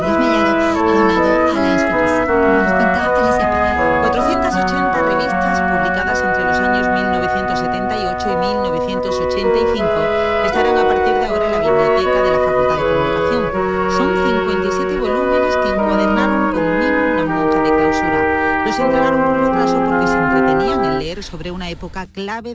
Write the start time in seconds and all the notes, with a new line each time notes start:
0.00 G#3 E4 B4 E5
0.74 A3 A4 C#5
1.13 B3 D#5
1.51 C#4 G#4 E5
1.89 B3 D#4
2.26 A#3 C#4 F#4
2.63 F#3 A#3
2.98 B3 D#5
3.38 G#3 G#4
3.75 E3 C#5
4.14 C#3 E4 D#5
4.32 E5
4.51 F#3 F#4 C#5
4.90 E3
5.24 A#3
5.30 F#3
6.03 B2 B3 D#5
8.26 B3
9.03 F#4 B4
9.41 A#3
9.77 G#3 G#4 E5
10.51 D#3 F#4 F#5
11.25 G#3 G#4 E5
11.62 A#3 F#4 C#5
12.03 B3 D#5
12.40 B4
12.76 E3 G#4 C#5
13.52 F#3 F#4 A#4
15.03 B3 B4 D#5
15.75 G3 D#4 A#4
16.16 C#5
16.52 G#3 G#4 B4
17.26 D#3 G4 A#4
18.77 E3 C4 C5
19.51 F3 G#4
19.89 F4
20.27 C3 G4
20.65 E4